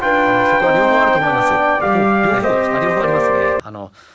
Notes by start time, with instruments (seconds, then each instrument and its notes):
0.00 double bass D4, trombone F4, flute B4, trumpet G5
0.59 double bass C4, trombone D#4, flute C5
1.19 double bass B3, trombone D4, flute D5
1.80 double bass G3, trombone G4, trumpet F5
2.42 double bass C4, flute C5, trumpet D#5
2.98 double bass A#3, trumpet D5